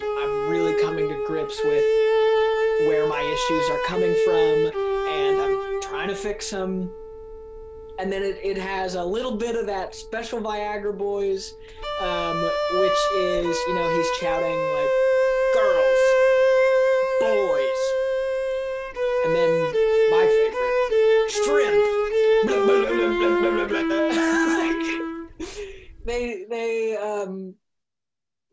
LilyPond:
\new Staff \with { instrumentName = "violin" } { \time 4/4 \tempo 4 = 76 gis'2 a'2 | b'4 a'4 g'2 | a'1~ | a'2. d''4~ |
d''4 b'4 c''2~ | c''1 | b'4 a'4 b'8 a'8 gis'4 | a'8 g'8 f'4 e'2 | }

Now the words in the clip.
I'm really coming to grips with where my issues are coming from and I'm trying to fix them. And then it, it has a little bit of that special Viagra boys, um, which is, you know, he's shouting like girls, boys, and then my favorite, shrimp. Blah, blah, blah, like they they um